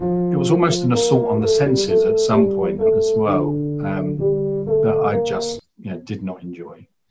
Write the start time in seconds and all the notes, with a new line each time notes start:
0.00 F3
0.93 A#3
1.40 A3
1.64 G3
1.88 A3
2.31 G3
2.79 A3
3.25 D3
4.19 G3
4.66 A3
5.11 A#3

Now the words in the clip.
it was almost an assault on the senses at some point as well um, that I just you know, did not enjoy.